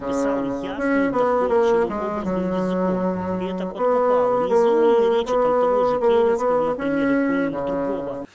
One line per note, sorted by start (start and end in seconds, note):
0.00 0.73 C#3
0.77 1.12 C#4
1.12 1.49 B3
1.49 1.86 A#3
1.89 2.23 G#3
2.23 3.73 F#3
3.76 4.48 B3
4.48 5.23 A#3
5.25 6.00 B3
6.00 6.37 A#3
6.37 6.75 B3
6.77 7.51 C#4
7.51 8.25 C#3